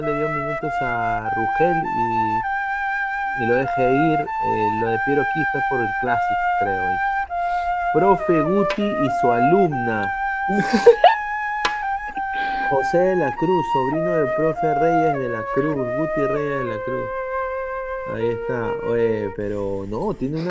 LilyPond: \new Staff \with { instrumentName = "flute" } { \time 4/4 \tempo 4 = 99 e''4 f''4 g''4 a''4 | g''2 f''4 a''4 | g''2 f''4 g''4 | f''4. dis''8 d''8 dis''8 f''4 |
g''2 gis''4. g''16 gis''16 | g''4. gis''8 ais''4 dis''4 | f''4 cis''4 dis''4 cis''8 c''8~ | c''2 ais'2 | }